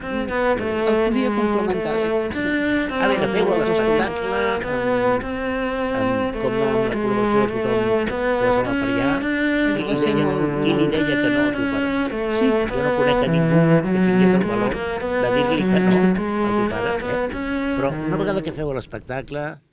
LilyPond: \new Staff \with { instrumentName = "cello" } { \time 4/4 \tempo 4 = 104 c'8 b8 a4 gis4 a4 | d'4 c'8 ais8 a4 ais4 | b4 c'2 a4 | gis4 a4 b4 cis'4 |
d'4 d2 d'4 | cis'4 a4 b4 e4 | fis4 gis8 ais8 b4 fis4 | gis4 ais8 b8 cis'4 dis4 | }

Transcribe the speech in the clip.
Mm, T'ho he de dir. El podia complementar bé, sí. sí. sí. A veure, feu l'espectacle, amb, amb, com no, amb la col·laboració de tothom que passava per allà, qui li, deia, molt, qui molt... li deia que no al teu pare? Sí. Jo no conec a ningú que tingués el valor de dir-li que no al teu pare, eh? Però una vegada que feu l'espectacle,